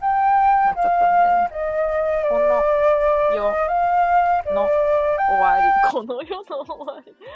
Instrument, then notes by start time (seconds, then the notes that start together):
flute
0.00 G5
0.74 F5
1.50 D#5
2.24 D5
3.35 D#5
3.68 F5
4.44 D5
5.18 G5